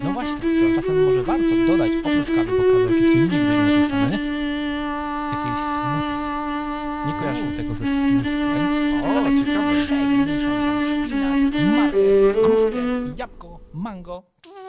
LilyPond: \new Staff \with { instrumentName = "viola" } { \time 4/4 \tempo 4 = 146 cis'8 d'8 e'4 fis'4 e'4~ | e'4 d'8 e'8 fis'4 e'4 | d'4. cis'8 d'2~ | d'1~ |
d'2. cis'4 | d'2 cis'4 d'4 | cis'4 d'2 cis'4 | d'4 g4 a4 b4 | }